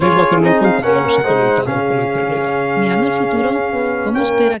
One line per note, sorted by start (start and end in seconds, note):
0.00 0.41 C#4
0.00 0.42 F4
0.00 0.83 G#4
0.00 0.41 C#5
0.42 0.84 C4
0.42 0.82 D#4
0.42 0.62 D#5
0.63 0.82 F5
0.82 1.24 A#3
0.82 1.23 C#4
0.82 1.24 A#4
0.82 1.65 F#5
1.23 1.65 G#3
1.23 1.65 D#4
1.23 1.65 C5
1.65 3.32 C#3
1.65 4.54 C#4
1.65 4.15 G#4
1.65 4.14 F5
3.33 3.72 C#4
3.72 4.14 B3
4.14 4.54 A#3
4.14 4.54 A#4
4.14 4.54 G5